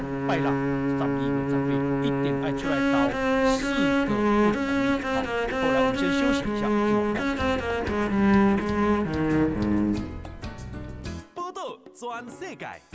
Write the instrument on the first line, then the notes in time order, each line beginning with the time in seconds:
cello
0.00 C#3
2.63 C#4
3.12 C4
3.61 C#4
4.07 G#3
4.54 C#4
5.02 C4
5.24 A#3
5.51 C4
5.94 C#4
6.44 G#3
7.18 C#4
7.37 C4
7.59 A#3
7.87 G#3
8.10 G3
8.60 G#3
9.05 D#3
9.53 G#2